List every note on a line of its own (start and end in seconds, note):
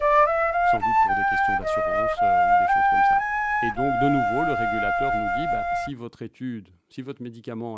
0.00 0.26 D5
0.26 0.52 E5
0.52 0.78 F5
0.81 1.08 A5
1.08 1.61 G5
1.62 2.15 D#5
2.16 2.67 F5
2.67 3.19 G5
3.19 3.72 G#5
3.76 5.90 F5